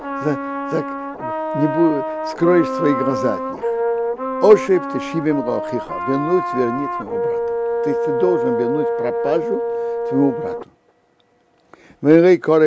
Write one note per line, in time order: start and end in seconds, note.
0.00 1.18 C#4
1.19 2.36 D#4
2.40 3.57 C4
3.58 4.16 A#3
4.16 4.70 C4
4.70 5.28 C#4
5.28 5.87 D#4
5.88 7.06 F4
7.07 10.60 A#3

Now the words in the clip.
за, за, не будешь, скроешь свои глаза от них. Ошиб ты шибем рохиха, вернуть, верни твоему брату. То есть ты должен вернуть пропажу твоему брату.